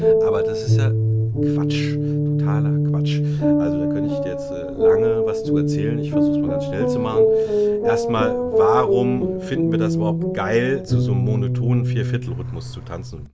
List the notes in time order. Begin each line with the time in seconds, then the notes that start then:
0.00 A3
0.66 A2
1.34 D3
3.41 D4
4.07 C#4
4.78 A3
5.44 D3
6.11 D4
6.46 C#4
6.78 B3
7.13 A3
7.46 G#3
7.83 A#3
8.18 B3
8.51 A3
8.85 G3
9.20 F#3
9.53 E3
10.19 F#3
10.89 B2